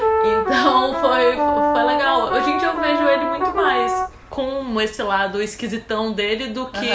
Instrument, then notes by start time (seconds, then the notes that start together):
trombone
0.00 A4
0.45 F#4
0.91 E4
1.35 D4
2.03 E4
2.29 F#4
2.74 E4
3.40 F#4
3.55 G4
3.64 F#4